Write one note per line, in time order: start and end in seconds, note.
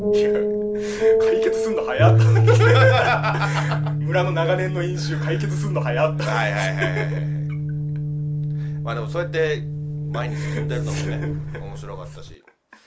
0.00 0.98 G#3
0.98 1.97 A3
1.98 2.94 A2
2.94 11.30 D3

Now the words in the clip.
いや解決すんの早っと村の長年の飲酒解決すんの早っとはいはいはいはいはい。まあでもそうやって前に進んでるのもね 面白かったし。